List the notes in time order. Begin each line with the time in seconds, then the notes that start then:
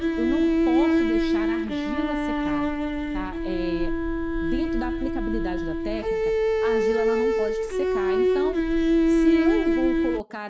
0.00 E4
1.68 D4
3.31 E4
6.02 A4
7.70 F#4
8.53 E4